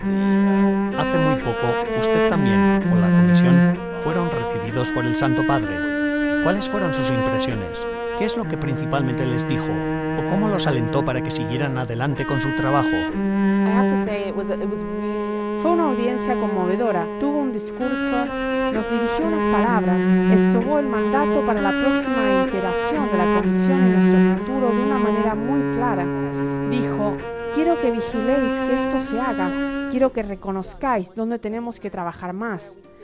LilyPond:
\new Staff \with { instrumentName = "cello" } { \time 4/4 \tempo 4 = 64 g4 c'8 ais8 a8 g8 f4 | ais4 dis'4 d'4 c'4 | ais4 dis2.~ | dis4 dis'4 g4 gis4~ |
gis2. cis'8 c'8 | ais8 gis8 fis4 gis4 cis'8 c'8 | ais8 gis8 fis4 gis4 cis4~ | cis4 ais4 c'4 cis'4 | }